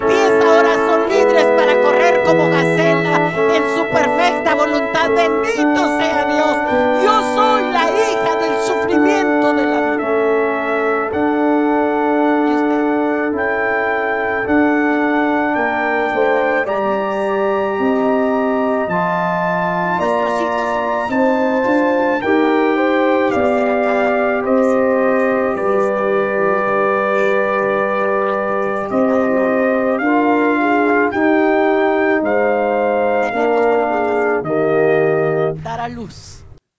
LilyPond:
<<
  \new Staff \with { instrumentName = "trumpet" } { \time 4/4 \tempo 4 = 54 a'4 e''2.~ | e''4 fis''4 g''2 | fis''4 e''4 fis''2 | g''4 fis''4 g''4 ais''4~ |
ais''4 a''4 ais''4 a''4 | g''4 f''4 dis''4 d''4~ | d''2 dis''4 f''4 | g''4 f''2 dis''4 | }
  \new Staff \with { instrumentName = "horn" } { \time 4/4 e'4. fis'8 gis'4 a'4~ | a'2 b'4 a'4~ | a'1~ | a'2 ais'8 c''8 d''4 |
dis''2 d''4 c''4 | ais'8 c''8 d''4 c''4 b'4~ | b'2 c''4 ais'8 gis'8 | g'4 c''4 ais'8 gis'8 g'4 | }
  \new Staff \with { instrumentName = "trombone" } { \time 4/4 cis'4 b4. cis'16 d'16 cis'8 d'8 | e'8 cis'8 d'2 e'4 | d'4 cis'4 d'2 | e'4 d'2 g'4~ |
g'4 f'2 dis'8 f'8 | g'1~ | g'2. f'4 | dis'2 d'4 ais4 | }
  \new Staff \with { instrumentName = "tuba" } { \time 4/4 a4 gis4 e4 a8 b8 | cis'8 a8 d'8 cis'8 b4 cis'4 | d'4 a4 d'2 | cis'4 d'4 ais8 a8 g4 |
c'4 f4 ais4 c'8 d'8 | dis'4 b4 c'4 g4~ | g2 c'4 d'4 | dis'4 gis4 ais4 dis4 | }
>>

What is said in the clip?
pies ahora son libres para correr como gacela en su perfecta voluntad. Bendito sea Dios. Yo soy la hija del sufrimiento de la vida. ¿Y usted? También. Y usted alegra a Dios y a los hombres. Y nuestros hijos son los hijos de nuestro sufrimiento, ¿no, No quiero ser acá así como extremista, ni ruda, ni patética, ni dramática, exagerada. No, no, no, no. Pero tuve cuatro hijos. Hmm. Tenerlos fue lo más fácil. Dar a luz.